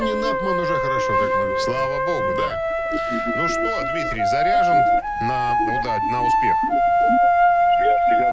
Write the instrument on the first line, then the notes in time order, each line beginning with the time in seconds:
flute
0.00 C5
2.48 E5
4.17 F5
5.01 G#5
5.86 A5
6.69 F5